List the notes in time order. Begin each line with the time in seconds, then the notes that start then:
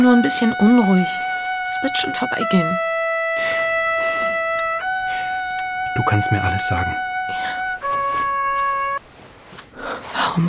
0.00 F#5
2.40 E5
4.81 F#5
7.81 C#5